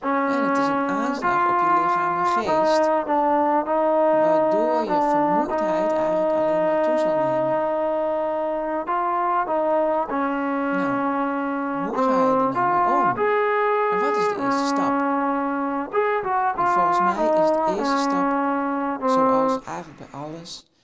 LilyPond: \new Staff \with { instrumentName = "trombone" } { \time 4/4 \tempo 4 = 98 cis'2 f'2 | dis'4 d'4 dis'2 | d'4 dis'2.~ | dis'2~ dis'8 f'4 dis'8~ |
dis'8 cis'2. c'8~ | c'8 f'4 gis'2 cis'8~ | cis'2 gis'8 fis'8 f'4 | dis'4 cis'2 c'4 | }